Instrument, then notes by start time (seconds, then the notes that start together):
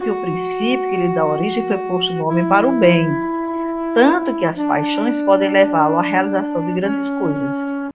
saxophone
0.00 F#4
2.25 E4
4.53 D4
6.79 C#4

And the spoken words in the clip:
que o princípio que lhe dá origem foi posto no homem para o bem, tanto que as paixões podem levá-lo à realização de grandes coisas.